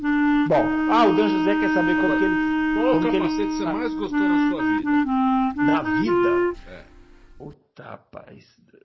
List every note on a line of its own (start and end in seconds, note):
0.00 0.49 D4
0.50 4.06 D#4
4.09 4.55 D4
4.55 4.80 D#4
4.82 5.04 D4
5.04 5.53 C4
5.54 5.79 D4
5.81 6.04 D#4
6.04 6.53 F4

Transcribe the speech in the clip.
Bom, ah, o Dan José quer saber Agora, como que ele. Qual como capacete ele... você mais gostou na sua vida? Na vida? É. Puta, rapaz,